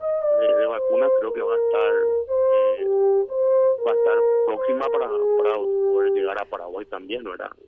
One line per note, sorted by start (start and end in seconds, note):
0.00 0.22 D#5
0.22 0.73 D5
0.75 1.26 C5
1.27 2.27 A#4
2.27 2.77 C5
2.77 3.28 G4
3.28 3.78 C5
3.78 4.54 A#4
4.55 4.81 C5
4.82 5.06 A#4
5.06 5.57 G#4
5.57 6.34 G4